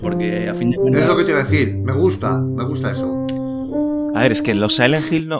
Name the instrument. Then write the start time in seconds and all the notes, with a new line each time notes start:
tuba
0.02 F3
0.75 G3
1.46 G2
2.23 C3
2.94 C4
3.71 D4
4.44 D#4